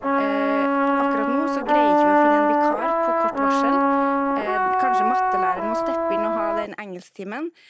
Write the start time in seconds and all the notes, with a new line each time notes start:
0.02 C#4
1.66 D4
2.78 E4
3.33 C#4
4.45 F#4
5.57 E4